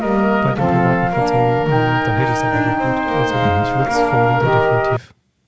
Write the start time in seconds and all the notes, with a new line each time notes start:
0.00 G3 A#3 A#4 D#5
0.56 F3 C4 A4 F5
1.10 A#3 D4 A#4
1.66 D#3 D#4 G5
2.23 D#4
2.51 D4
2.78 C4 C5
3.06 A#3
3.30 G#3 F5
3.87 A#3 D4 A#4
4.42 D#3 G4 D#5